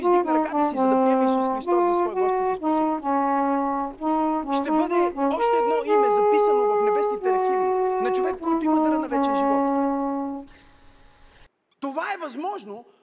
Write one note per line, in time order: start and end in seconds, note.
0.00 0.23 F4
0.23 0.47 D#4
0.49 0.72 D4
0.73 1.62 C4
1.62 2.09 F4
2.10 2.56 F#4
2.58 2.99 D#4
2.99 3.92 C#4
3.98 4.43 D#4
4.43 4.64 C#4
4.64 4.87 D#4
4.87 5.10 F4
5.12 5.35 C#4
5.37 5.83 A#4
5.83 7.18 G#4
7.18 8.35 F#4
8.38 8.61 E4
8.61 9.06 D#4
9.06 10.46 C#4